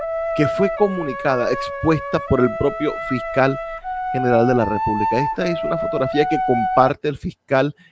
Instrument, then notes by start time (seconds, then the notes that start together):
flute
0.00 E5
0.76 C#5
2.27 E5
3.81 F#5
4.59 A5
5.37 E5
6.12 F#5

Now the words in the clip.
que fue comunicada, expuesta por el propio fiscal general de la República. Esta es una fotografía que comparte el fiscal